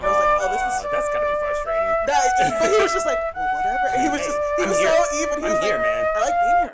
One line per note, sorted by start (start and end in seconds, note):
0.02 0.39 D5
0.39 0.81 F#5
0.82 1.65 D5
1.65 2.07 E5
2.09 2.49 F#5
2.49 3.32 E5
3.33 4.17 F#5
4.17 5.40 D5
5.40 6.23 D#5
6.24 6.66 F5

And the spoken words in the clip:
It was like, Oh, this is that's got to be frustrating. that but he was just like, Well, whatever. And he was Hey, just he I'm was here. so even. He I'm was here, like, man. I like being here.